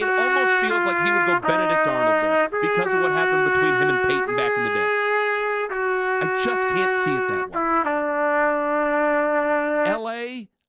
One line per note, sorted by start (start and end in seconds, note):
0.01 0.69 F#4
0.69 1.41 F4
1.43 2.50 D#4
2.52 2.85 G#4
2.85 4.27 F#4
4.27 5.69 G#4
5.70 7.49 F#4
7.54 7.85 E4
7.85 9.98 D4